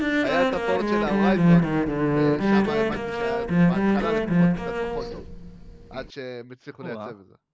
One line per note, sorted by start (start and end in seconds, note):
0.00 0.27 D4
0.27 0.53 C4
0.53 0.80 A#3
0.80 1.06 G#3
1.10 1.36 G3
1.36 1.62 F3
1.62 1.87 D#3
1.87 2.39 D3
2.39 2.65 G3
2.65 2.92 A3
2.95 3.48 A#3
3.49 3.73 F3
3.73 4.00 G3
4.01 4.28 A3
4.29 4.55 F3
4.57 5.10 A#3